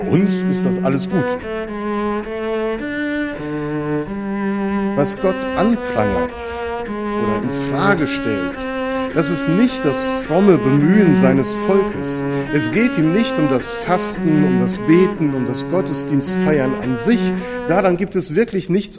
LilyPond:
\new Staff \with { instrumentName = "cello" } { \time 4/4 \tempo 4 = 107 fis2 b8 a8 gis4 | a4 d'4 d4~ d16 g8.~ | g4~ g16 c'4 b4 ais8.~ | ais16 gis4 cis4 cis'4 c'8.~ |
c'16 cis'4 c'4 ais8 gis8 fis8.~ | fis16 gis4 cis4 dis'8 cis'8 c'8.~ | c'16 ais8 gis8 fis4 gis8. cis4~ | cis4 fis8 gis8 ais8 fis8 b4 | }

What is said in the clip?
uns ist das alles gut. Was Gott anprangert oder in Frage stellt, das ist nicht das fromme Bemühen seines Volkes. Es geht ihm nicht um das Fasten, um das Beten, um das Gottesdienstfeiern an sich. Daran gibt es wirklich nichts